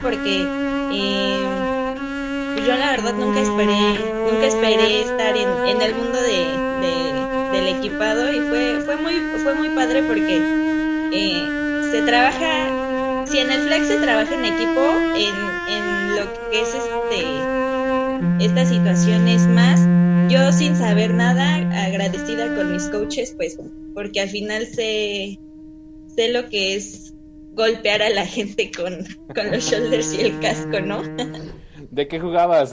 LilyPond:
\new Staff \with { instrumentName = "cello" } { \time 4/4 \tempo 4 = 61 cis'4 c'4 cis'4 gis4 | a4 b4 c'2 | d'4 dis'2~ dis'8 d'8~ | d'8 c'4 d'4 e'4 f'8~ |
f'8 ais4 c'4 f4.~ | f2~ f8 d'4 dis'8~ | dis'1~ | dis'2 dis2 | }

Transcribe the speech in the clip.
porque eh, pues yo la verdad nunca esperé, nunca esperé estar en, en el mundo de, de, del equipado y fue, fue muy, fue muy padre porque eh, se trabaja, si en el flex se trabaja en equipo, en, en lo que es este, esta situación es más, yo sin saber nada, agradecida con mis coaches, pues, porque al final sé, sé lo que es golpear a la gente con, con los shoulders y el casco, ¿no? ¿De qué jugabas